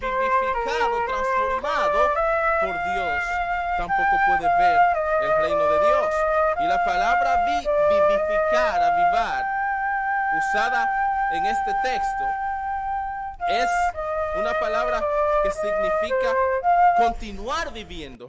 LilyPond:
\new Staff \with { instrumentName = "flute" } { \time 4/4 \tempo 4 = 112 c''4 ais'4 c''4 d''4 | e''4 f''2~ f''16 g''8.~ | g''16 f''4 dis''4 d''4 dis''8.~ | dis''16 f''2 d''4 dis''8.~ |
dis''16 f''4 g''2~ g''8.~ | g''1~ | g''4 f''4 dis''2 | d''4 dis''4 c''4 f''4 | }